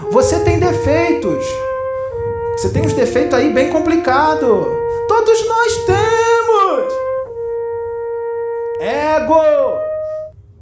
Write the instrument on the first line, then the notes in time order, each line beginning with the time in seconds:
horn
0.02 G#4
0.61 A#4
1.22 C5
2.11 A#4
2.74 A4
3.02 F4
4.24 A#4
5.15 A4
5.46 A#4
6.65 C5
7.26 A#4
9.09 D#5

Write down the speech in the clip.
Você tem defeitos. Você tem uns defeitos aí bem complicados. Todos nós temos. Ego.